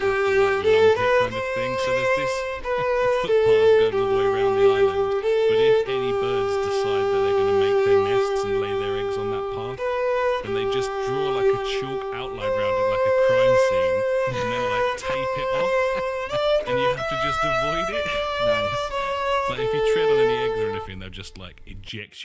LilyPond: \new Staff \with { instrumentName = "violin" } { \time 4/4 \tempo 4 = 92 g'4 a'8 b'8 c''2 | b'4 a'4 g'2 | a'4 g'2.~ | g'2. b'4 |
g'2. c''4~ | c''2 b'4 c''4~ | c''4 d''8 b'8 e''4. d''8~ | d''4 cis''4 a'2 | }